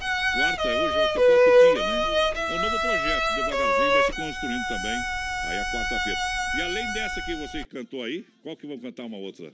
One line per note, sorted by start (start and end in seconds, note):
0.00 0.57 F#5
0.57 1.16 D#5
1.16 1.75 B4
1.75 2.34 D#5
2.35 3.51 E5
3.51 4.10 C#5
4.12 7.65 F#5